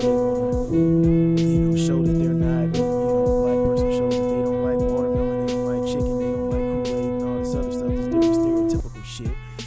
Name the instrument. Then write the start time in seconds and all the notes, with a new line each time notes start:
tuba
0.00 B3
0.70 E3
2.73 B3
8.11 E4